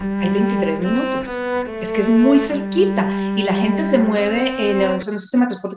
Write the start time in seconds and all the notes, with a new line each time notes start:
0.00 G3
0.83 C4
1.25 B3
1.66 A3
2.50 G3
4.16 C4